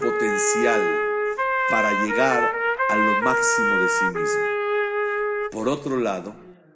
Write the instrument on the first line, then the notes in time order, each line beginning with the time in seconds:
trumpet
0.00 G#4
1.37 C5
2.09 A#4
2.29 A4
2.52 A#4
2.78 C5
3.21 A#4
4.14 G#4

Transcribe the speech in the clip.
potencial para llegar a lo máximo de sí mismo. Por otro lado,